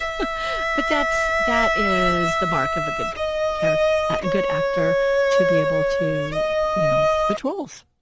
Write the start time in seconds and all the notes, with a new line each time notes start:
0.00 E5
3.16 D#5
4.22 C#5
6.32 D#5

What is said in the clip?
but that's that is the mark of a good character, a good actor to be able to you know switch roles.